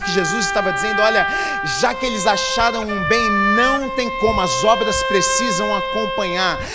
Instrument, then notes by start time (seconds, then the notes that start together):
oboe
0.00 G4
1.89 C5
2.87 D5
3.81 C5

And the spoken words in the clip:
que Jesus estava dizendo, olha, já que eles acharam um bem, não tem como, as obras precisam acompanhar,